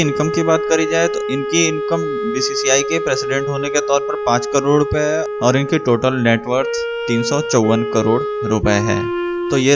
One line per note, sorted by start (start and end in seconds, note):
0.00 6.59 G#4
6.59 7.60 A#4
7.60 8.61 G#4
8.61 9.63 F4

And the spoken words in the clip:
इनकम की बात करी जाए तो इनकी इनकम बीसीसीआई के प्रेसिडेंट होने के तौर पर पाँच करोड़ रुपए है और इनकी टोटल नेटवर्थ तीन सौ चौवन करोड़ रुपए है। तो ये